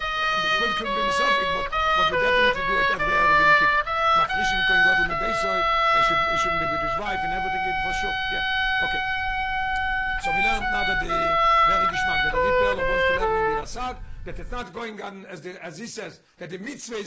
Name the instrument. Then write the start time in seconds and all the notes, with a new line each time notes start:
oboe
0.00 D#5
0.84 C#5
1.71 D#5
2.11 B4
2.54 C#5
2.99 D5
3.85 E5
4.28 F#5
5.09 E5
7.04 F#5
10.22 G5
10.60 F#5
11.08 E5
11.92 F#5
12.33 B4
12.77 C5
13.20 A4